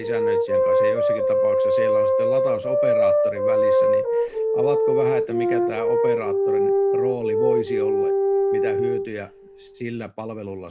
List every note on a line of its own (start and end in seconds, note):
0.00 0.47 A#4
0.47 0.94 C5
0.94 1.18 D5
1.18 2.62 C5
2.62 3.34 D5
3.34 4.04 C5
4.04 4.28 A#4
4.32 5.28 A4
5.28 5.73 F4
5.73 6.21 A#4
6.21 7.17 G4
7.19 7.65 A4
7.65 9.09 G4